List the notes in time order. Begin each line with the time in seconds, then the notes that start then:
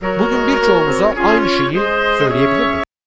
0.01 F#3 F#4 A#4 C#5
0.29 G#3
0.59 A#3
0.85 C4
1.13 C#4 F4 G#4
1.41 C#5
1.71 G#3 G#4 C5 D#5
2.27 C#4 C#5 E5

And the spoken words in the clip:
Bugün birçoğumuza aynı şeyi söyleyebilir mi?